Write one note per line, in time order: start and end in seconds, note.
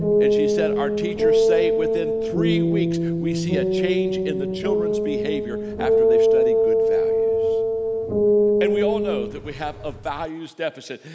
0.00 1.15 G#3
1.18 2.33 A3
2.33 3.48 E3
3.48 4.62 F#3
4.62 5.77 G#3
5.77 8.08 A3
8.10 9.25 G#3